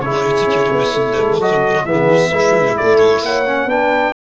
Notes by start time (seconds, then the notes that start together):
0.00 C#3 E4 G#4 C#5
0.46 C#4
0.71 B3
0.92 A3 A4
1.16 G#3
1.39 F#3 F#4 D#5
1.85 E3 B3 G#4 E5
2.28 G#3 E4 B4
2.76 A3 A4 D5
2.98 C#5
3.22 A#3 C#5 F#5
3.45 C#4
3.65 B3 D4 B4 G5